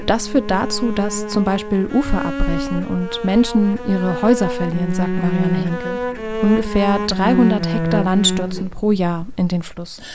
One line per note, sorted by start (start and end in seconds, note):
0.00 1.89 G#3
1.89 2.82 C#4
2.82 3.77 A#3
3.77 4.71 B3
4.71 5.67 F#3
5.68 6.16 B3
6.16 6.63 A3
6.63 7.10 G#3
7.11 7.58 F#3
7.58 8.06 E3
8.07 8.55 F#3